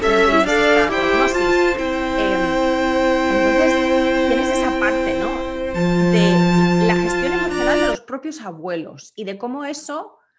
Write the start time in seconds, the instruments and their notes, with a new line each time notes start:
0.00 cello C#4, viola A4, violin E5
0.32 viola E4
0.44 cello D4, viola A4, violin D5 F5
0.87 cello E4, viola G4, violin C5 G5
1.31 viola F4, cello F4, violin A5
1.76 cello C4, viola E4, violin G5
5.74 cello F3, viola F4, violin A5
7.06 cello F4
7.49 cello D4, violin D5 A#5